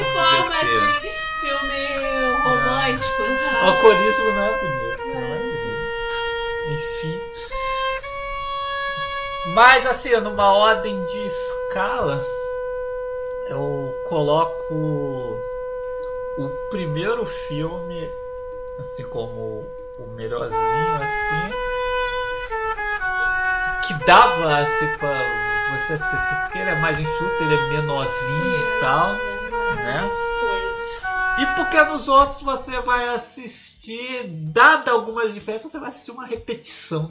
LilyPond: \new Staff \with { instrumentName = "oboe" } { \time 4/4 \tempo 4 = 60 c''8 d''8 dis''4 d''4 c''4~ | c''4 ais'2~ ais'8 c''8 | cis''2 b'2~ | b'1~ |
b'1~ | b'8 a'8 gis'8 b'4 a'16 gis'16 fis'4 | b'8 a'8 gis'4 fis'8 gis'8 ais'4 | b'4. ais'16 gis'16 ais'4 fis'4 | }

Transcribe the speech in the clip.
em forma de filme romântico, é. sabe? O alcoolismo não é bonito, não, não é, é bonito. Enfim. Mas assim, numa ordem de escala, eu coloco o primeiro filme, assim como o melhorzinho, assim, que dava assim, pra você assistir, porque ele é mais enxuto, ele é menorzinho Sim, e tal. É né? Coisas. E porque nos outros você vai assistir, dada algumas diferenças, você vai assistir uma repetição